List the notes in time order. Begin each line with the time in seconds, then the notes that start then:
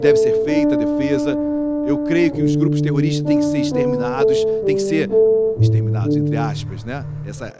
0.00 A3
0.48 D4
2.33 D3
3.25 D4
3.71 B3
4.16 A3
4.62 G3
5.10 A3
5.57 A2
6.02 D3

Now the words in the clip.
deve ser feita a defesa. Eu creio que os grupos terroristas têm que ser exterminados, têm que ser exterminados, entre aspas, né? Essa,